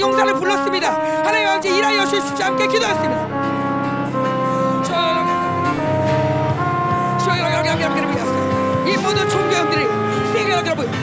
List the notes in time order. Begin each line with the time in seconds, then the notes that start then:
0.00 C4
0.42 C#4
0.84 D#4
1.65 C#4
2.44 C4
2.87 D#4
3.29 C#4
4.11 C4
4.94 F4
5.76 D#4
6.56 F4
7.39 D#4
7.79 C#4
8.21 C4
9.03 G#4